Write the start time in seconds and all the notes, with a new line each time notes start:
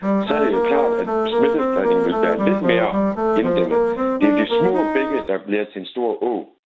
0.01 G3
0.26 A3
0.51 A#3
1.06 A3
1.31 A#3
1.57 C4
1.83 A#3
2.11 A3
2.37 G3
2.61 F3
2.91 G3
3.15 A3
3.42 F3
3.69 A#3
3.95 C4
4.19 D4
4.49 A#3
4.72 D#4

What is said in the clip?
Så er det jo klart, at smittespredningen vil være lidt mere inddæmmet. Det er de små bække, der bliver til en stor å.